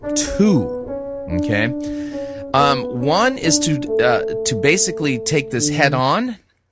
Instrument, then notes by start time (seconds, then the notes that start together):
tuba
0.03 D4
0.24 C#4
0.43 B3
0.86 C#4
1.29 D4
2.11 C#4
2.56 B3
2.99 C#4
3.43 D4
3.86 A3
5.57 D3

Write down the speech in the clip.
Two. Okay. Um, one is to uh, to basically take this head on,